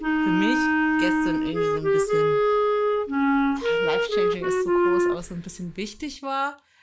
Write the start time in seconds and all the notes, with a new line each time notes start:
0.00 D#4
1.52 G#4
1.82 G4
2.06 G#4
3.07 C#4
3.61 A#4
4.08 G#4
4.40 F#4
4.64 F4